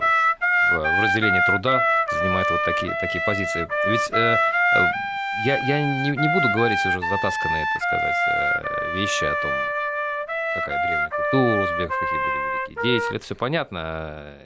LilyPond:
\new Staff \with { instrumentName = "trumpet" } { \time 4/4 \tempo 4 = 146 e''4 f''4 g''4 f''4 | e''4 d''2 e''4~ | e''4 d''4 e''4 f''4 | g''2. f''4 |
g''4 a''2 f''4~ | f''4 d''2.~ | d''4 e''4 f''4 d''4~ | d''4 c''2 ais'4 | }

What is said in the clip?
в, в разделении труда занимает вот такие, такие позиции. Ведь э, э, я, я не, не буду говорить уже затасканные, так сказать, э, вещи о том, какая древняя культура узбеков, какие были великие деятели. Это все понятно.